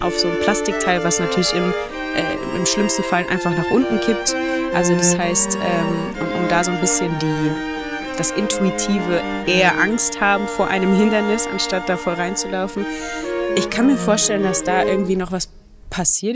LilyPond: <<
  \new Staff \with { instrumentName = "violin" } { \time 4/4 \tempo 4 = 127 d''4. e''8 f''2 | g''4 ais''2 a''4 | g''2 a''4 ais''4~ | ais''4 f''2 g''4~ |
g''2 f''2 | g''4 f''2.~ | f''2. g''8 f''8 | cis''4 dis''4. cis''8 c''4 | }
  \new Staff \with { instrumentName = "violin" } { \time 4/4 a'2 d''2 | c''1 | d''4 c''2 cis''4~ | cis''4 c''4 ais'2~ |
ais'4 c''2 ais'4~ | ais'1~ | ais'1~ | ais'2 gis'8 g'8 gis'4 | }
  \new Staff \with { instrumentName = "viola" } { \time 4/4 f'4. g'8 a'4 gis'4 | g'2. f'4~ | f'4 e'4 f'4 ais4~ | ais4 dis'4 d'4 dis'4~ |
dis'2. d'4 | dis'4 d'2.~ | d'2. dis'4 | f'4 ais4 dis'2 | }
  \new Staff \with { instrumentName = "cello" } { \time 4/4 d'2~ d'8 c'8 ais4 | dis'4 e'2 f'4 | ais4 c'4 f4 g4~ | g4 gis4 ais4 dis4 |
dis'8 d'8 c'8 ais8 gis4. g8 | f8 dis8 ais2.~ | ais2. dis'4 | ais8 gis8 g8 f8 dis4 gis4 | }
>>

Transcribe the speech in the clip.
auf so ein Plastikteil, was natürlich im, äh, im schlimmsten Fall einfach nach unten kippt. Also das heißt, ähm, um, um da so ein bisschen die das intuitive eher Angst haben vor einem Hindernis, anstatt da voll reinzulaufen. Ich kann mir vorstellen, dass da irgendwie noch was passiert.